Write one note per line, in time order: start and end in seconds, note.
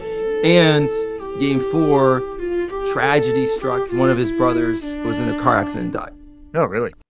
0.00 1.19 A4
1.19 2.39 G4
2.39 2.69 F4
2.69 2.99 G4
2.99 3.59 A4
3.61 3.89 G4
3.89 4.19 F4
4.21 4.81 E4
4.81 6.01 D4